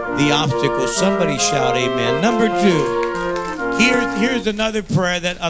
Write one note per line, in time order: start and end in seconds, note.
0.00 0.48 A#2
0.00 0.49 D4
0.00 0.44 F4
0.00 0.48 A#4
0.48 0.92 A#3
0.48 0.93 F4
0.48 1.35 A#4
0.48 0.92 D5
0.94 1.37 G3
0.94 1.34 G4
0.94 1.37 E5
1.34 1.56 G#3
1.34 1.78 G#4
1.34 2.89 C5
1.34 1.80 F5
1.56 1.78 A#3
1.78 2.00 C4
1.78 2.22 G4
1.78 2.24 E5
2.04 2.23 A#3
2.23 2.45 A3
2.23 3.46 F4
2.23 2.69 F5
2.49 2.69 F3
2.69 3.13 A#3
2.69 3.13 C#5
2.91 3.33 A#4
3.13 3.57 F3
3.13 3.57 C5
3.33 3.56 A4
3.46 3.57 D#4
3.56 4.45 A#2
3.56 4.45 C#4
3.56 4.44 F4
3.56 4.46 A#4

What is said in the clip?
the obstacles. Somebody shout, Amen. Number two. Here's, here's another prayer that a